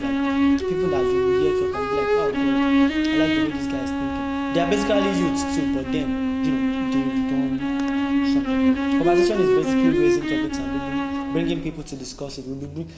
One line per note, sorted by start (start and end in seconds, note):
0.00 0.58 C#4
0.60 1.73 F#4
1.73 2.31 G#4
2.34 2.89 C#4
2.89 3.47 D#4
3.50 5.83 C#4
5.83 7.58 C4
7.59 8.44 C#4
8.44 8.74 C4
8.75 9.02 C#4
9.02 9.31 F4
9.34 9.62 F#4
9.62 9.91 C4
9.92 10.21 F4
10.21 10.48 D#4
10.48 11.65 C#4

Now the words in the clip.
like people that you will hear talk and you'll be like, oh God, I like the way this guy is thinking. They are basically youths too, but then, you know, they've done something. Conversation is basically raising topics and bringing, bringing people to discuss it. Bring,